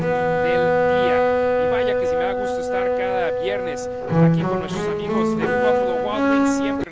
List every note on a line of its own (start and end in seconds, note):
0.00 4.09 B3
4.10 4.40 E3
4.40 4.74 F#3
4.75 5.08 G#3
5.08 5.42 A3
5.45 6.12 B3
6.12 6.81 C#4